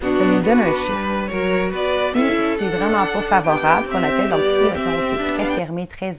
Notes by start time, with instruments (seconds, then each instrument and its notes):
0.01 cello B2, viola B3, violin D4 F#4
0.42 cello B3, viola D4, violin F#4 B4
0.86 cello G3, violin B4
1.26 cello F#3, viola F#4, violin A#4 C#5
1.70 cello B3, violin B4 D5
2.14 cello C#4, viola E4, violin A4 E5
2.58 viola D4, cello D4, violin F#5
3.43 cello B3, violin G4 G5
3.85 cello C4, viola C4, violin E5
4.31 viola G3, cello B3, violin D5
4.75 viola C4, cello C4, violin E5
5.18 cello B3, viola D4
5.40 violin F5
5.49 violin G5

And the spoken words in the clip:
Ça nous donne un chiffre. Si c'est vraiment pas favorable, qu'on appelle, donc si, mettons, qui est très fermé, très